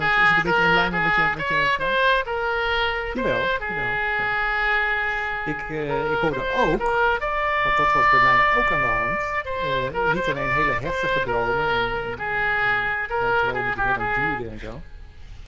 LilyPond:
\new Staff \with { instrumentName = "oboe" } { \time 4/4 \tempo 4 = 133 gis'4 ais'4 gis'4 cis''4 | c''4 ais'2 c''4 | gis'1~ | gis'4 ais'4 c''4 ais'4 |
d''1~ | d''4 c''4 ais'8 c''8 d''4 | c''4 ais'2 gis'4~ | gis'4 ais'4 gis'8 g'8 gis'4 | }